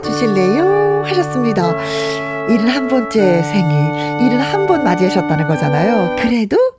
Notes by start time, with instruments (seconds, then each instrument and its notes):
0.00 tuba D3, trombone F#4, horn A4, trumpet D5
1.59 tuba A3, trombone C#4, trumpet E5
3.15 tuba D3, trombone D4, trumpet F#5
4.74 tuba D4
5.51 tuba B3, horn B4, trumpet G5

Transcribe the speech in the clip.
주실래요? 하셨습니다. 71번째 생일, 71번 맞이하셨다는 거잖아요. 그래도